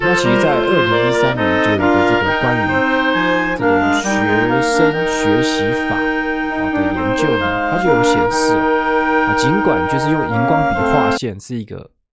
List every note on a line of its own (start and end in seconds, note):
0.00 0.23 F3
0.00 1.32 F4
0.00 0.21 A4
0.00 0.91 C5
0.23 0.45 G3
0.23 0.45 A#4
0.47 0.67 A3
0.47 1.12 C5
0.67 0.89 F3
0.89 1.34 A#3
0.89 1.35 D5
1.12 1.35 A#4
1.33 1.77 C4
1.33 1.77 D#4
1.33 1.78 A4
1.33 1.79 D#5
1.77 2.22 D4
1.77 2.23 F4
1.77 2.67 A#4
1.77 2.24 F5
2.23 2.67 D#4
2.23 3.57 D#4
2.23 3.13 G5
2.67 3.14 C4
2.67 3.57 C5
3.13 3.59 F3
3.13 3.58 G#5
3.57 3.80 A#3
3.57 4.01 D4
3.57 6.94 A#4
3.57 4.03 F5
3.80 4.02 G#3
4.02 4.25 G3
4.02 4.70 D#4
4.02 4.48 G5
4.27 4.46 G#3
4.46 4.90 A#3
4.46 4.92 F5
4.70 4.93 D4
4.90 6.47 D#3
4.90 7.83 D#4
4.90 7.38 G5
6.49 6.71 D#4
6.71 6.94 D4
6.95 7.16 C4
6.95 7.85 C5
7.16 7.38 A#3
7.38 7.83 G#3
7.38 8.29 F5
7.83 8.29 A#3
7.83 8.26 D4
7.83 10.74 A#4
8.26 9.85 D#3
8.26 10.28 D#4
8.26 10.29 G5
9.85 10.29 D#4
10.29 10.74 A#3
10.29 10.74 C#4
10.29 11.18 F5
10.74 11.18 A3
10.74 11.18 C4
10.74 11.18 C5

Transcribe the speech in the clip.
那其实，在二零一三年就有一个这个关于这个学生学习法哦的研究呢，它就有显示哦，啊，尽管就是用荧光笔画线是一个